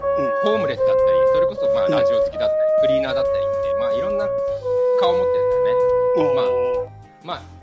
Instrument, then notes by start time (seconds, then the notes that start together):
horn
0.00 C#5
0.76 C5
1.54 C#5
2.33 D#5
3.07 C#5
4.62 B4